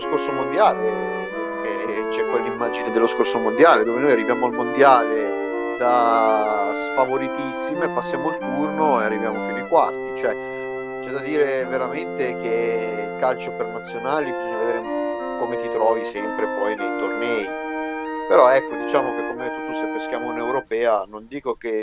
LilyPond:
<<
  \new Staff \with { instrumentName = "trumpet" } { \time 4/4 \tempo 4 = 93 cis''4 d''2 cis''4 | d''2 e''4 d''4 | e''4. f''16 g''16 f''4 g''4 | a''4 g''4. f''8 e''4~ |
e''2 f''2~ | f''4. g''8 a''4 ais''4~ | ais''4 a''4 f''4 g''4 | ais''4 gis''4 g''2 | }
  \new Staff \with { instrumentName = "horn" } { \time 4/4 gis'4 a'4 b'4 a'4 | d'8 a'8 b'4 a'2 | ais'4 a'2 c''4~ | c''2 b'4 g'4~ |
g'2 a'2~ | a'4. ais'8 c''4 d''4~ | d''4 c''4 ais'2~ | ais'1 | }
  \new Staff \with { instrumentName = "saxophone" } { \time 4/4 f'4 fis'4 e'4. g'8 | fis'4 g'8 f'8 e'4 f'4 | g'8 f'8 e'4 d'4 e'4 | f'8 e'8 d'8 c'8 d'4 c'4~ |
c'1~ | c'2 f'2~ | f'4 dis'4 f'4 dis'4~ | dis'4 f'4 dis'2 | }
  \new Staff \with { instrumentName = "bassoon" } { \time 4/4 cis'4 fis4 gis4 a4 | b2 cis'4 d'4~ | d'4 cis'4 d'4 c'4 | f4 g2 c4~ |
c2 f2~ | f2 f'8 e'8 d'8 c'8 | ais4 c'4 d'4 dis'4~ | dis'4 d'4 dis'2 | }
>>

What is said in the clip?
scorso mondiale, eh, c'è quell'immagine dello scorso mondiale dove noi arriviamo al mondiale da sfavoritissime, passiamo il turno e arriviamo fino ai quarti, cioè c'è da dire veramente che calcio per nazionali bisogna vedere come ti trovi sempre poi nei tornei. Però ecco, diciamo che come tu, tu se peschiamo un'europea, non dico che